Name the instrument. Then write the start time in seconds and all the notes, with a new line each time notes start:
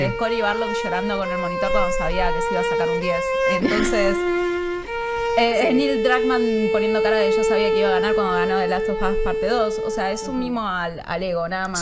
violin
0.00 A#4
1.22 C5
2.10 A#4
3.01 C5
3.62 F4
4.86 A#4
5.49 A4